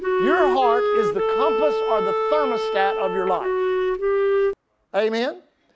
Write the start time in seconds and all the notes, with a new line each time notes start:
0.00 F#4
0.58 G#4
1.15 A4
3.40 F#4
3.98 G4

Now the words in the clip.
Your heart is the compass or the thermostat of your life. Amen?